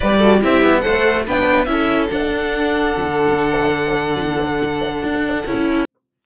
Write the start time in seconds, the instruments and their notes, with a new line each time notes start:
0.00 cello G3, viola G4, violin B4 D5
0.18 viola F#4, violin A4
0.40 cello C4, viola E4, violin G4 E5
0.62 cello B3
0.80 viola A4, violin C5 F#5
0.87 cello A3
1.26 cello B3, viola D4, violin B4 G5
1.65 cello C#4, viola E4, violin E5
1.71 violin A4
2.08 viola D4, cello D4, violin F#5
2.96 cello D3
5.02 cello D4
5.46 cello C#4, viola E4